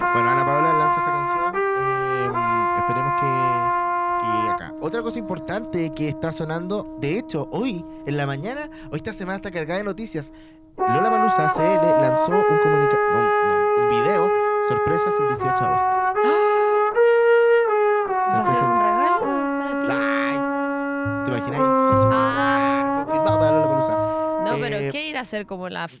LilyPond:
\new Staff \with { instrumentName = "trombone" } { \time 4/4 \tempo 4 = 78 f'2 g'4 f'4~ | f'2 dis'2~ | dis'1~ | dis'2 fis'4 dis'4 |
gis'1 | fis'4 gis'4 ais'4 gis'8 fis'8 | f'4 cis'2. | c'4 cis'4 dis'2 | }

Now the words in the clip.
Bueno, Ana Paola lanza esta canción. eh, esperemos que, que llegue acá. Otra cosa importante que está sonando, de hecho, hoy en la mañana, hoy esta semana está cargada de noticias. Lola Palusa CL lanzó un comunica no, un- no, un video sorpresas el 18 de agosto. ¿Va a ser un regalo para ti? ¡Ay! ¿Te imagináis? José Ah. ah, confirmado para Lola Palusa. No, pero Eh, ¿qué ir a hacer como la...